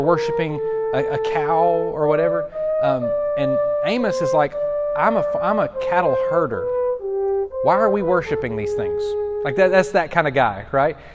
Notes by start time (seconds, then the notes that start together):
0.00 A#4
0.48 A4
1.99 D5
2.52 D#5
3.01 D5
3.98 C5
4.51 D5
5.73 C5
6.49 B4
6.99 G4
7.50 C5
7.99 B4
8.25 A4
8.46 G#4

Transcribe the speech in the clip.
worshiping a, a cow or whatever, um, and Amos is like, I'm a, I'm a cattle herder. Why are we worshiping these things? Like that, that's that kind of guy, right?